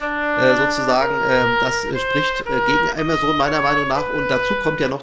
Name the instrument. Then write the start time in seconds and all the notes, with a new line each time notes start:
oboe
0.00 D4
0.99 A#4
1.94 C5
2.45 A#4
2.97 D#5
3.45 C#5
3.95 B4